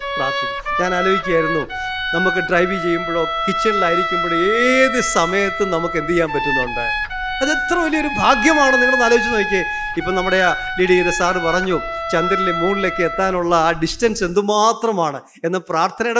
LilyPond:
\new Staff \with { instrumentName = "oboe" } { \time 4/4 \tempo 4 = 144 cis''4. d''8 e''4 cis''4 | fis''2 e''2~ | e''1~ | e''2. a''4 |
gis''4 fis''2 gis''4~ | gis''1 | fis''2 gis''4 fis''4 | e''1 | }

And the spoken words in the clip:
പ്രാർത്ഥിക്കും. ഞാൻ ആലോചിക്കുകയായിരുന്നു നമുക്ക് ഡ്രൈവ് ചെയ്യുമ്പോഴോ കിച്ചണിലായിരിക്കുമ്പോഴോ ഏത് സമയത്തും നമുക്ക് എന്ത് ചെയ്യാൻ പറ്റുന്നുണ്ട്? അത് എത്ര വലിയൊരു ഭാഗ്യമാണ് നിങ്ങളൊന്ന് ആലോചിച്ച് നോക്കിയേ. ഇപ്പം നമ്മുടെ ആ ലീഡ് ചെയ്ത സാർ പറഞ്ഞു ചന്ദ്രനിലെ മൂണിലേക്ക് എത്താനുള്ള ആ ഡിസ്റ്റൻസ് എന്തുമാത്രമാണ് എന്ന പ്രാർത്ഥനയുടെ